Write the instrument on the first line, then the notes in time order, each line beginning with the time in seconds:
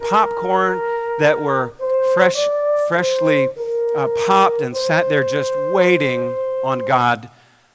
horn
0.00 A#4
1.79 C5
2.34 D5
2.94 C5
3.56 A#4
4.72 C5